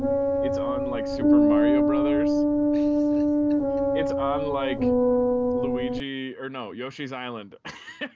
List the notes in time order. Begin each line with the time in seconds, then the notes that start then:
0.00 C#4
1.21 D4
3.58 C#4
4.79 B3